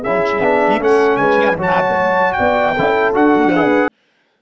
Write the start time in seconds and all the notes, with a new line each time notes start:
0.00 C#4 E4 G#4 E5
0.40 B3 D4
0.79 A3 C#4 A4 F#5
1.16 G#3 B4 G#5
1.57 F#3 F#4 C#5 A5
2.32 D5 G5
2.39 B3
2.74 C#4 E4 A4
3.14 D4 F#4 F#5
3.54 G#4 B4